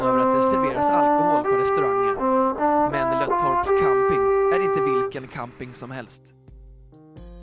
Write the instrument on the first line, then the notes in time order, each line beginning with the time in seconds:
trombone
0.00 C4
0.74 D4
1.43 G4
2.18 C4
2.58 D4
2.91 E4
3.29 F4
3.66 G4